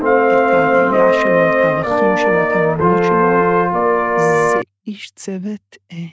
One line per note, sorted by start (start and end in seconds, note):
0.00 1.84 A3
0.00 1.86 C4
0.00 1.85 C5
0.00 0.92 F5
0.92 1.82 D#5
1.82 2.76 A#3
1.82 2.32 D4
1.82 2.75 A#4
1.82 2.75 D5
2.32 2.78 D#4
2.75 3.72 F3
2.75 3.68 A4
2.75 3.72 C5
2.82 4.62 F4
3.72 4.62 A#3
3.72 4.62 A#4
3.72 4.62 D5